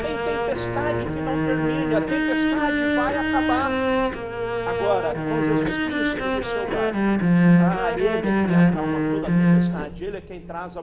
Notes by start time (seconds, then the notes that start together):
0.00 A#3
0.54 A#2
1.07 D#3
2.08 D#4
2.57 D4
3.12 D#4
3.60 C4
4.13 A#3
5.15 D#3
5.68 D#4
5.91 D4
6.19 C4
6.41 A#3
6.73 A3
6.93 G3
7.21 F3
7.73 A#3
7.99 A3
8.23 G3
8.48 F3
8.72 D#3
9.27 F3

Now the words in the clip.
tem tempestade que não termine, a tempestade vai acabar. Agora, com Jesus Cristo no seu barco, ah, Ele é quem acalma toda a tempestade, Ele é quem traz a